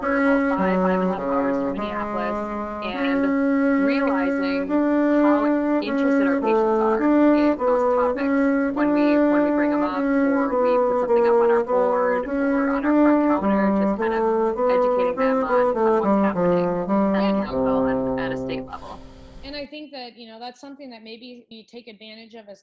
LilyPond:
\new Staff \with { instrumentName = "bassoon" } { \time 4/4 \tempo 4 = 103 cis'4 fis4 cis4 gis4~ | gis4 cis'2. | d'2 cis'4 a4 | d'4 b4 cis'4 d'4~ |
d'4 cis'4 b4 ais4 | b4 cis'4 d'4 g4 | a4 b4 c'8 b8 a8 g8 | f4 g4 c2 | }